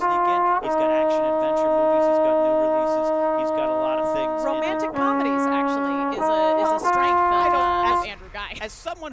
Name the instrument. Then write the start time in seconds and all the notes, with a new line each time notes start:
trombone
0.00 F4
0.63 D#4
4.93 C#4
6.19 D#4
6.83 F4